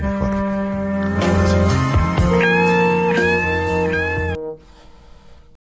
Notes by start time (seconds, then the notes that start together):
0.00 G3
1.12 G#3
2.28 A#3
3.42 D#3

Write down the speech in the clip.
mejor.